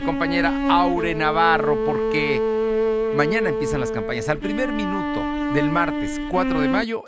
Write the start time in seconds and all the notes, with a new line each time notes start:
0.00 C#4
0.96 A3
4.41 D4
6.33 C4